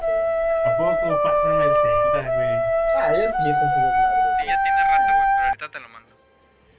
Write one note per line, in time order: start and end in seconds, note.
0.00 1.09 E5
1.09 2.20 D5
2.24 3.31 E5
3.31 4.42 F#5
4.45 5.53 G5